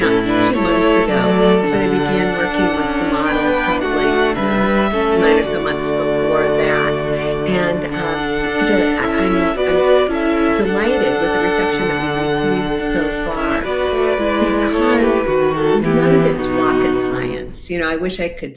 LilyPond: <<
  \new Staff \with { instrumentName = "violin" } { \time 4/4 \tempo 4 = 110 a'8 b'8 cis''4 d''4 fis''4~ | fis''2 g''4 fis''4 | e''4. d''2~ d''8~ | d''2~ d''8 fis''4.~ |
fis''8 e''4 d''4 e''4 fis''8~ | fis''1~ | fis''8 e''8 d''2 cis''8 b'8~ | b'8 a'8 g'4 fis'2 | }
  \new Staff \with { instrumentName = "violin" } { \time 4/4 e'4 a'2.~ | a'2 b'4 fis'4 | b'4 a'4 fis'2~ | fis'2~ fis'8 a'4.~ |
a'4. b'4 a'4.~ | a'1~ | a'4 b'2 a'8 g'8 | fis'4 e'4 dis'2 | }
  \new Staff \with { instrumentName = "viola" } { \time 4/4 cis'8 d'8 e'4 a4 d'4~ | d'1~ | d'4 cis'4 a2~ | a2~ a8 d'4.~ |
d'8 e'4 fis'4 e'4 d'8~ | d'1~ | d'8 e'8 fis'4 e'2 | fis'4 b2. | }
  \new Staff \with { instrumentName = "cello" } { \time 4/4 a,4 a4 fis4 d4 | d'4 cis'4 b4 a4 | g4 a4 d2~ | d2.~ d8 d'8~ |
d'8 cis'4 b4 cis'4 d'8~ | d'4. d2 d'8~ | d'8 cis'8 b8 a8 gis4 a4 | dis4 e4 b,2 | }
>>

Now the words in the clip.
out two months ago, but I began working with the model probably, I don't know, nine or so months before that. And um, a, I, I'm, I'm delighted with the reception that we've received so far because none of it's rocket science. You know, I wish I could